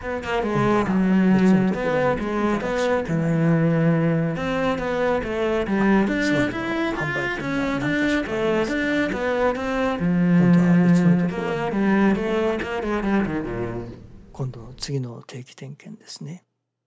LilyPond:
\new Staff \with { instrumentName = "cello" } { \time 4/4 \tempo 4 = 138 b8 ais8 gis4 fis2 | b4 gis4 b4 e4~ | e2 c'4 b4 | a4 g4 d'4 e'4 |
f'4 cis'4 d'4 a4 | d'4 b4 c'4 f4~ | f2 ais4 g4 | a4 ais8 gis8 g8 dis8 ais,4 | }